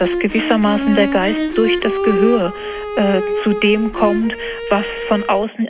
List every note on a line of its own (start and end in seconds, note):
0.00 0.28 F4
0.29 0.60 D#4
0.63 1.21 C#4
1.21 1.51 D#4
1.52 1.81 F4
1.81 2.41 G4
2.42 3.93 G#4
3.94 4.23 F4
4.23 5.44 A#4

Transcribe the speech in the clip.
dass gewissermaßen der Geist durch das Gehör äh, zu dem kommt, was von außen